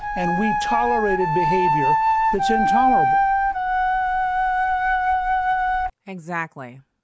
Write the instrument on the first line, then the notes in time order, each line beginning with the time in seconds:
flute
0.00 G#5
1.18 A5
2.37 G5
3.52 F#5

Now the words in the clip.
and we tolerated behavior that's intolerable. Exactly.